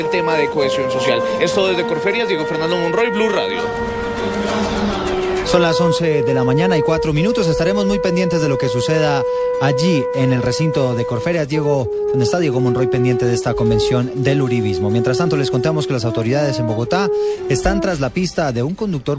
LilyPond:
\new Staff \with { instrumentName = "horn" } { \time 4/4 \tempo 4 = 107 ais'4 c''2 ais'4~ | ais'1~ | ais'8. fis'4 b'4 ais'4~ ais'16~ | ais'8. b'2.~ b'16~ |
b'1~ | b'8 a'8 gis'4 fis'2 | gis'4 fis'2.~ | fis'8 e'8 dis'4 gis'4 fis'8 e'8 | }